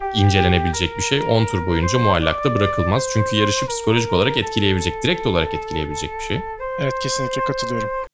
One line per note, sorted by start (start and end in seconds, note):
0.00 0.72 G4
0.72 1.81 A#4
1.81 2.17 C5
2.20 2.93 D5
2.94 3.67 C5
3.67 4.40 A#4
4.40 6.59 A4
6.59 8.05 C5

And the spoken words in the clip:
incelenebilecek bir şey 10 tur boyunca muallakta bırakılmaz. Çünkü yarışı psikolojik olarak etkileyebilecek, direkt olarak etkileyebilecek bir şey. Evet kesinlikle katılıyorum.